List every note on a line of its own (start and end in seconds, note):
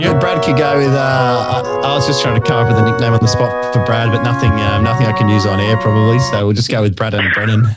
0.00 0.82 A#3
0.00 1.64 F#4
0.00 0.83 C#5
0.00 0.80 E5
0.82 2.41 B3
0.82 1.62 B4
0.82 1.60 D#5
1.60 2.41 F4
1.60 2.40 G#4
1.60 2.40 C#5
2.40 3.20 A#3
2.40 4.00 F#4
2.40 3.20 C#5
2.40 3.20 F#5
3.20 4.00 B3
3.20 4.02 D#5
3.20 4.81 G#5
4.00 4.80 C#4
4.00 4.81 F4
4.00 6.40 C#5
4.81 6.40 F#3
4.81 5.61 F#4
4.81 6.40 A#5
5.65 6.40 F4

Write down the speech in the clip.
Yeah, Brad could go with. Uh, I was just trying to come up with a nickname on the spot for Brad, but nothing, um, nothing I can use on air probably. So we'll just go with Brad and Brennan.